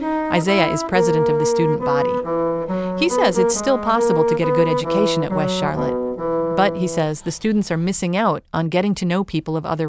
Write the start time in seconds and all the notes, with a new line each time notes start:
0.00 D#4
0.46 E4
0.93 A#3
1.79 B3
2.23 E3
2.67 F#3
3.08 B3
3.34 A#3
3.54 G#3
3.95 A#3
4.40 B3
4.82 E3
5.29 F#3
5.73 B2
6.17 E3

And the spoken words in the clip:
Isaiah is president of the student body. He says it's still possible to get a good education at West Charlotte, but he says the students are missing out on getting to know people of other